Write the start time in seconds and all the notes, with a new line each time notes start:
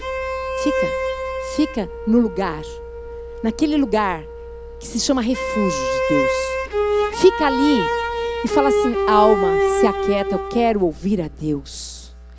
0.00 C5
1.78 A#4
5.33 C5
6.71 G#4
7.13 A#4
8.48 G#4
8.93 G4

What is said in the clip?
Fica, fica no lugar, naquele lugar que se chama refúgio de Deus. Fica ali e fala assim: alma, se aquieta, eu quero ouvir a Deus.